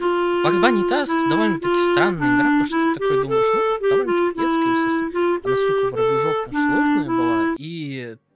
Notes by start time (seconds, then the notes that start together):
0.00 F4
1.05 E4
1.60 F4
2.17 D4
2.68 E4
2.98 G4
3.27 A4
3.80 G4
4.04 F4
4.34 E4
5.11 F4
5.43 G4
5.92 A4
6.51 D4
7.04 E4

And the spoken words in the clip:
Бакс Банни Таз довольно-таки странная игра, потому что ты такой думаешь, ну, довольно-таки детская, все Она, сука, воробьежопно сложная была, и